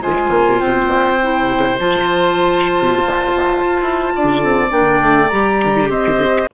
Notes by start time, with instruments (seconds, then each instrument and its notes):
0.00 bassoon G#3, clarinet F4, oboe C5, flute G#5
0.30 bassoon A#3
0.59 bassoon C4, flute G5
1.22 clarinet E4
1.78 bassoon F3, clarinet F4, flute A5
2.94 bassoon F4
3.81 bassoon E4
4.15 bassoon D4, oboe D5
4.43 bassoon C4
4.69 bassoon A#3, clarinet D4, flute G5
5.01 bassoon A3
5.28 bassoon G3, clarinet G4, flute A#5
5.88 bassoon C4, oboe C5, flute D#5